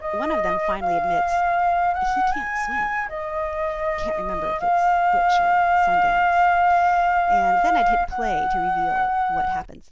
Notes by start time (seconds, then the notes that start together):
0.00 D#5
0.80 F5
1.94 F#5
2.31 G#5
3.08 D#5
4.60 F5
8.09 F#5